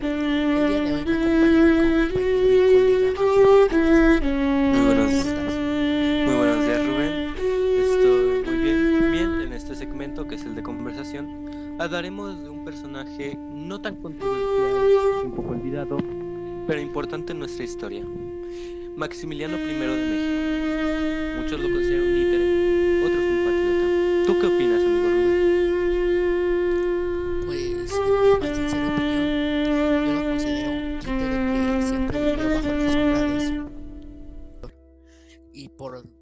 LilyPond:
\new Staff \with { instrumentName = "viola" } { \time 4/4 \tempo 4 = 57 d'4 e'4 fis'4 g'8 e'8 | cis'4 d'2 fis'4 | e'4 d'2.~ | d'4. g'4 f'4.~ |
f'2~ f'8 dis'4.~ | dis'8 f'2.~ f'8~ | f'2~ f'8 g'8 d'4~ | d'4. c'4 d'16 dis'16 d'4 | }